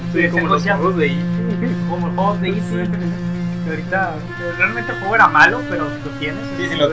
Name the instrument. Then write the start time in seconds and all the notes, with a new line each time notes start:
cello
0.00 F3
4.27 F4
5.14 D4
5.99 C#4